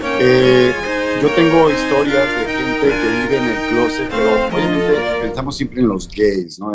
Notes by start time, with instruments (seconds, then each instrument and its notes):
0.00 double bass A#3, cello C#4, violin C#5 G5
0.21 cello D#4
0.43 double bass G#3, cello F4, violin G#5
0.82 cello D#4, violin C5
1.22 double bass A#3, cello A#4, violin C#5 G5
1.65 double bass C4, cello D#4, violin C5 G#5
2.03 double bass D4, cello F4, violin A#4 F5
2.45 cello D#4, double bass D#4, violin G5
2.88 double bass D4, cello F4, violin G#5
3.28 double bass D#4, cello D#4, violin G5
4.09 double bass A3, cello C4, violin C5 F5
4.50 double bass F3, cello F4, violin A#4 D#5
4.73 violin A4
4.92 double bass A#3, violin A#4 D5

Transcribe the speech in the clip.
eh, yo tengo historias de gente que vive en el closet, pero obviamente pensamos siempre en los gays, ¿no?